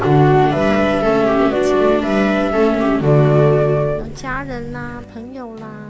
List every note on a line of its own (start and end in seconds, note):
0.00 0.54 D3
0.00 1.03 D4
0.00 0.50 F#4
0.00 0.51 F#5
0.51 1.04 G3
0.51 1.01 B4
0.51 1.51 E5
1.01 1.48 A3
1.01 1.53 C#4
1.01 1.26 A4
1.26 1.50 G4
1.48 1.73 B3
1.48 2.52 D4
1.48 2.00 F#4
1.48 2.01 D5
1.79 2.04 A3
2.01 2.54 G3
2.01 2.51 B4
2.01 3.01 E5
2.52 3.00 A3
2.52 3.02 C#4
2.52 2.77 A4
2.79 3.01 G4
3.00 4.00 D3
3.00 4.03 A3
3.00 4.01 F#4
3.00 4.04 D5